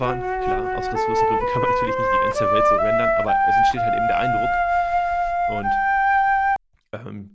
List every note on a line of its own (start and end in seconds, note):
0.01 0.94 F#4
0.94 1.40 A4
1.40 1.86 B4
1.86 2.33 C5
2.34 2.78 D5
2.78 3.25 E5
3.26 3.73 G5
3.75 5.62 F5
5.62 6.56 G5